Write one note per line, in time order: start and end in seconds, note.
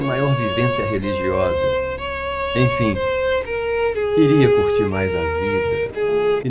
0.00 0.98 C#5
1.02 1.98 C5
1.98 2.94 C#5
2.94 3.43 C5
3.45 3.94 A#4
3.94 4.91 G#4
4.91 5.89 A#4
5.94 6.43 G#4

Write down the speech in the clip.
maior vivência religiosa. Enfim, iria curtir mais a vida, e